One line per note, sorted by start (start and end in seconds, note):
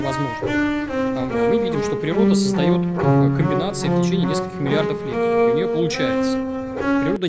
0.00 0.42 D#4
0.46 0.88 D4
0.88 1.30 C4
1.30 1.72 A#3
1.72 2.12 G#3
2.12 2.55 G3
2.55 2.97 F3
3.02 3.42 C#3
3.42 3.84 F#3
3.84 4.23 F3
4.23 4.66 F#3
4.69 5.12 G#3
5.12 5.93 A#3
5.93 6.77 C4
6.80 7.16 C#4